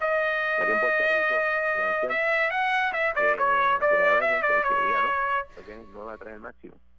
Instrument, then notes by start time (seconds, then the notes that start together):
trumpet
0.00 D#5
2.09 E5
2.50 F#5
2.93 E5
3.15 D5
3.38 C#5
3.81 D5
4.21 E5
4.42 D5
4.63 C#5